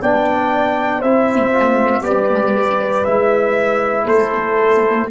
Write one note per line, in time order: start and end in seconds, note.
0.00 1.03 B3
0.00 1.03 D4
0.00 0.99 D5
0.00 1.01 G5
0.99 2.01 C4
0.99 1.52 E4
0.99 2.01 C5
0.99 2.03 E5
1.52 2.02 F4
2.01 3.03 G3
2.01 3.04 G4
2.01 4.05 B4
2.01 3.04 D5
3.04 4.07 G#3
3.04 5.08 E4
3.04 4.06 E5
4.05 5.08 A3
4.05 5.07 A4
4.05 5.08 C5